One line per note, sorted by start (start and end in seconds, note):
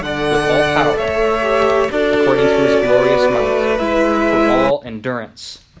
0.00 0.94 D3
0.00 1.42 A4
0.00 0.98 D5
0.00 0.96 F#5
0.94 1.88 A3
0.94 1.91 C#5
0.94 1.91 E5
1.42 1.88 G4
1.90 2.36 D4
1.90 3.78 F#4
1.90 2.84 A4
1.90 3.77 D5
2.36 2.83 C#4
2.84 3.32 B3
2.84 4.71 B4
3.32 3.79 A3
3.77 4.71 G#3
3.77 4.71 E4
3.77 4.71 E5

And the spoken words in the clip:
with all power according to his glorious might for all endurance